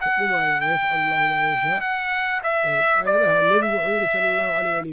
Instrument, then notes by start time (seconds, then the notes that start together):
trumpet
0.00 F#5
0.60 G5
1.80 F#5
2.43 E5
3.05 D5
3.61 E5